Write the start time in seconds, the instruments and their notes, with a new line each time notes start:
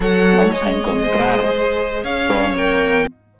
0.00 cello F#3, viola A4, violin C#5 F#5
0.50 cello G#3, viola G#4, violin D#5
1.01 violin C5
2.03 cello C#4, violin C#5 F5
2.54 cello A#3, viola A#4, violin G5